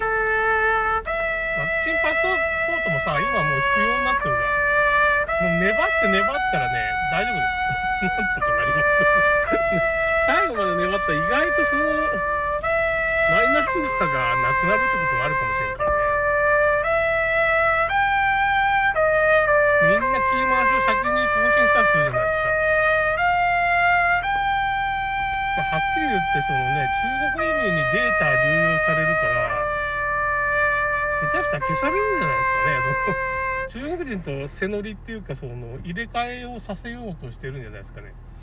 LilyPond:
\new Staff \with { instrumentName = "trumpet" } { \time 4/4 \tempo 4 = 57 a'4 e''2 cis''4 | d''4 e''4 fis''2 | d''4 e''4 d''2 | e''4 c''2 d''4 |
e''4 g''4 dis''8 d''8 c''4 | d''4 dis''4 f''4 g''4~ | g''2 dis''2 | d''2 c''2 | }